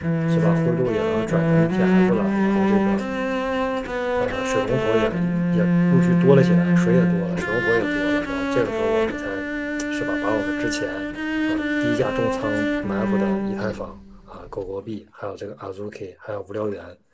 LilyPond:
\new Staff \with { instrumentName = "cello" } { \time 4/4 \tempo 4 = 140 e2 a4 e4 | fis4 g2 c'4~ | c'4 b4 c'4 a4 | f1~ |
f4~ f16 f'4 d'4 cis'8.~ | cis'16 a4 d'2~ d'8.~ | d'2 dis'4 d'4 | c'4 d'4 g2 | }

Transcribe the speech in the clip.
是吧，灰度也能转成 ETF 了，然后这个 呃水龙头也也陆续多了起来，水也多了，水龙头也多了，然后这个时候我们才是吧，把我们之前 啊低价重仓埋伏的以太坊啊狗狗币，还有这个 Azuki，还有无聊猿，